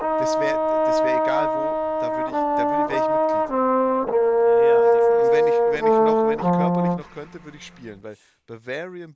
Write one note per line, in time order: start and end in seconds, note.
0.00 2.31 D#4
2.31 2.89 D4
2.91 3.49 D#4
3.49 4.07 C4
4.08 5.78 A#3
5.78 6.37 A3
6.41 7.00 F3